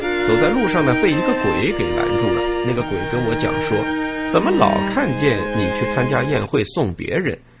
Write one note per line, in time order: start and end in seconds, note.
0.00 0.54 D4
0.00 0.56 F4
0.00 1.09 A#4
0.00 0.55 F5
0.54 1.09 D#4
0.54 1.67 D#4
0.54 1.10 G5
1.09 1.65 C4
1.09 1.64 C5
1.09 1.65 A5
1.65 2.75 A#3
1.65 2.77 F4
1.65 2.77 D5
1.65 2.75 A#5
2.75 3.87 D#3
2.75 6.46 D#4
2.75 4.95 A#4
2.75 4.41 G5
3.87 4.39 D#4
4.39 4.94 G3
4.39 4.97 A#5
4.95 6.46 G#3
4.95 6.46 C5
4.95 6.46 G#5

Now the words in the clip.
走在路上呢被一个鬼给拦住了。那个鬼跟我讲说，怎么老看见你去参加宴会送别人，